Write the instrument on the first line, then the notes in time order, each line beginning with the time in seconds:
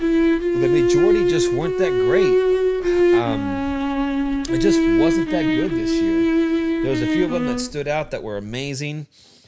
viola
0.00 E4
0.40 F4
1.60 F#4
2.82 F4
3.24 C#4
4.48 E4
5.26 D#4
5.69 E4
6.89 D#4
7.28 B3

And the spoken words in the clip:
the majority just weren't that great. Um, it just wasn't that good this year. There was a few of them that stood out that were amazing,